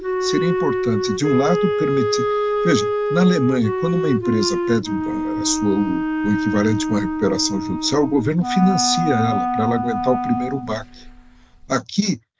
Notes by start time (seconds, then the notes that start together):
0.00 F#4
1.20 G#4
3.60 F#4
4.19 F4
4.82 D#4
8.38 B3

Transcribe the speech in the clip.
seria importante, de um lado, permitir. Veja, na Alemanha, quando uma empresa pede a sua, o, o equivalente a uma recuperação judicial, o governo financia ela para ela aguentar o primeiro baque. Aqui,